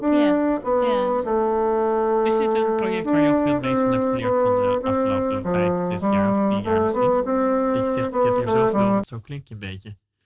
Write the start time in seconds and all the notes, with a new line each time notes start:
0.00 D4
0.63 B3
1.24 A3
3.04 D4
3.61 C4
4.21 B3
4.81 C4
5.43 F3
6.00 G3
6.64 A3
6.92 B3
7.24 C4
8.11 B3
8.45 A3
8.72 G3